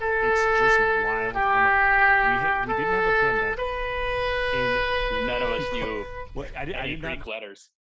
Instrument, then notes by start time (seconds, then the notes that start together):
oboe
0.00 A4
1.34 G4
2.67 A4
3.57 B4